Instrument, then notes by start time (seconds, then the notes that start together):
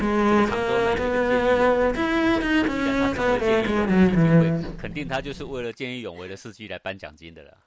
cello
0.00 G#3
0.48 A#3
0.97 B3
1.95 E4
2.41 D#4
2.67 C#4
3.16 B3
3.39 A3
3.66 G#3
3.88 F#3
4.14 E3